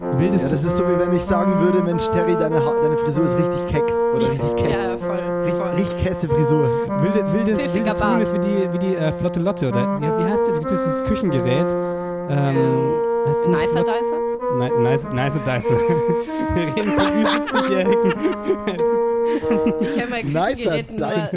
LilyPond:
\new Staff \with { instrumentName = "bassoon" } { \time 4/4 \tempo 4 = 96 f,4 f4 g4 a4 | ais4 f4 ais4 ais,4 | f2 ais4 g4 | f2.~ f8 g8 |
a8 ais8 c'4 f2 | ais2. b8 ais8 | gis4 ais4 dis'4 d'4 | c'8 ais8 gis4 ais4 dis4 | }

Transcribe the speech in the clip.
Wildes Ja, das ist so wie wenn ich sagen würde, Mensch, Terry, deine, Ha- deine Frisur ist richtig keck. Oder richtig kess. Ja, voll. Richt- voll. Richtig kesse Frisur. Wilde, wildes, Pfiffiger wildes. Huhn ist wie die, wie die äh, Flotte Lotte oder wie, wie heißt? Das das Küchengerät. Ähm, Ähm, nicht Nicer Dicer? Ni- Nice, nice Dice. Wir reden von Ü70-Jährigen. Ich kenne bei Küchengeräten Dicer.